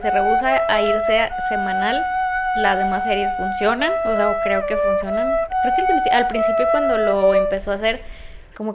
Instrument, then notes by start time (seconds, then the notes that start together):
flute
0.00 F#5
0.43 E5
1.28 F#5
3.77 E5
4.61 D5
5.05 E5
5.48 F#5
6.31 E5
7.15 D5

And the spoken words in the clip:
se rehúsa a irse a- semanal, las demás series funcionan, o sea, o creo que funcionan. Creo que al, princi- al principio cuando lo empezó a hacer, como